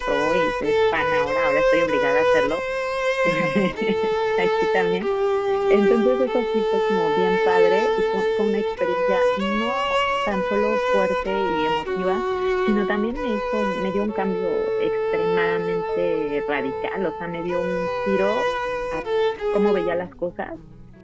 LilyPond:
\new Staff \with { instrumentName = "violin" } { \time 4/4 \tempo 4 = 96 b'4 a'8 b'8 c''4 b'4 | c''2 a'2 | g'2 a'2~ | a'2 b'4 cis''4~ |
cis''8 b'4. ais'4 fis'4~ | fis'4 b'4. a'4.~ | a'1 | b'2~ b'8 a'8 gis'4 | }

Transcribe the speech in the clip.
probó y es fan ahora, ahora estoy obligada a hacerlo. Aquí también. Entonces eso sí fue como bien padre y fue, una experiencia no tan solo fuerte y emotiva, sino también me hizo, me dio un cambio extremadamente radical, o sea, me dio un giro a cómo veía las cosas.